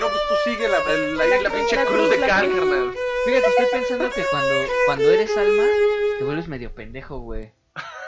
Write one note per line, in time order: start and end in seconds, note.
0.00 0.58 D5
0.59 1.16 C#5
1.16 1.45 B4
1.48 1.74 A#4
1.74 2.32 B4
2.37 2.94 F#4
2.94 4.11 B4
4.11 4.67 C#5
4.67 4.96 B4
4.97 5.26 A4
5.27 6.43 G#4